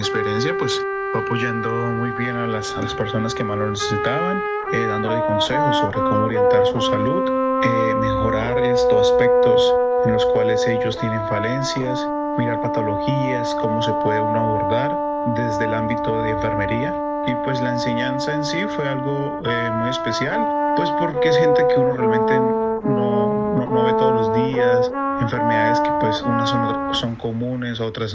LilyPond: \new Staff \with { instrumentName = "trombone" } { \time 4/4 \tempo 4 = 71 g'1~ | g'8 gis'4 g'8 dis'8 d'8 c'8 b8 | c'2 b2~ | b4 e'4 d'2~ |
d'1~ | d'2. e'4 | d'4 b4 a4 gis4 | a4 b8 cis'8 d'4 cis'4 | }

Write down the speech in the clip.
experiencia, pues apoyando muy bien a las, personas que más lo necesitaban, eh, dándole consejos sobre cómo orientar su salud, eh, mejorar estos aspectos en los cuales ellos tienen falencias, mirar patologías, cómo se puede uno abordar desde el ámbito de enfermería. Y pues la enseñanza en sí fue algo eh, muy especial, pues porque es gente que uno realmente no, no, ve todos los días, enfermedades que pues unas son comunes, otras